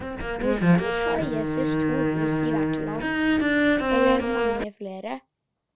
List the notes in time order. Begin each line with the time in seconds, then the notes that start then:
0.00 C4
0.20 A#3
0.41 G#3
0.61 F3
0.78 A#3
1.20 D#3
3.01 D#4
3.40 D4
3.80 C4
4.19 A#3